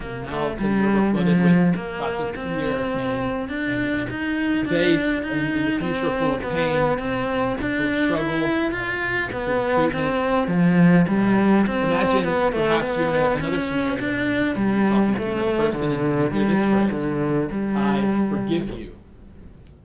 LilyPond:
\new Staff \with { instrumentName = "cello" } { \time 4/4 \tempo 4 = 103 ais8 a8 g4 f4 ais4 | c'2 d'4 dis'4 | d'4 dis'4 c'4 b4 | c'4 d'4 e'4 f'4 |
b4 c'4 f4 g4 | c'4 b8 a8 b4 cis'4 | d'4 g4 a4 d4 | g4 d4 g2 | }